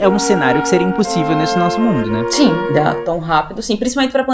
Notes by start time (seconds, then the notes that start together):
0.00 A#3 C#4 A#4 F#5
1.03 A3 C4 C5 F5
1.53 F4
1.79 D#5
2.06 A#3 A#4 C#5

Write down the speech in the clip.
É um cenário que seria impossível nesse nosso mundo, né? Sim, dá tão rápido, sim. Principalmente